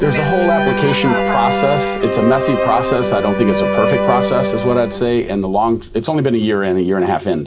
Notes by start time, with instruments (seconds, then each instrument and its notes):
0.00 cello G3, viola G4, violin B4 G5
1.00 violin F5
2.00 cello C4, violin C5 D#5
2.98 cello G3, violin B4 D5